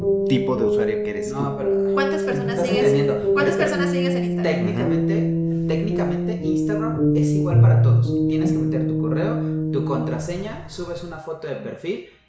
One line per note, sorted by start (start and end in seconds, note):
0.00 0.54 G3
0.54 1.61 G#3
1.61 2.68 G3
2.68 3.21 G#3
3.21 3.74 G3
3.74 4.81 F3
4.82 5.89 E3
5.89 6.39 F3
6.39 6.93 D#3
6.96 7.50 D3
7.50 8.04 A#2
8.04 10.18 D#3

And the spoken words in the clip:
tipo de usuario que eres No, tú. pero... ¿Cuántas personas sigues? entendiendo. ¿Cuántas Pero- personas sigues en Instagram? Técnicamente, técnicamente Instagram es igual para todos. Tienes que meter tu correo, tu contraseña, subes una foto de perfil